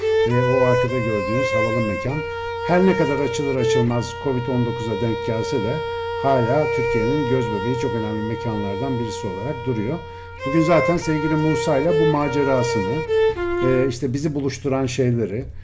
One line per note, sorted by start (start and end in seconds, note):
0.00 0.30 A4
0.30 0.88 B4
0.88 2.07 C5
2.09 3.56 A#4
3.56 3.86 A4
3.89 10.38 A#4
10.38 10.98 C5
11.00 11.87 A#4
11.87 12.16 A4
12.20 13.06 A#4
13.06 13.36 A4
13.36 13.95 F4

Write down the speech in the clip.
Ve o arkada gördüğünüz havalı mekan her ne kadar açılır açılmaz Covid-19'a denk gelse de hala Türkiye'nin göz bebeği çok önemli mekanlardan birisi olarak duruyor. Bugün zaten sevgili Musa ile bu macerasını, e, işte bizi buluşturan şeyleri